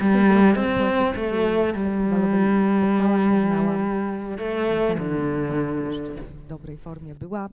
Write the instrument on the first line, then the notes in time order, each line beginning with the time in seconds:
cello
0.00 G3
0.55 C4
1.16 A3
1.74 G3
4.38 A3
4.98 D3